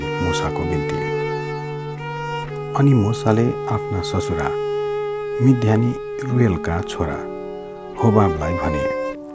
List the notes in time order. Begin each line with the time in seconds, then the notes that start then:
0.00 A#4
0.48 A4
1.97 A#4
2.48 G#4
7.97 G4
8.40 C5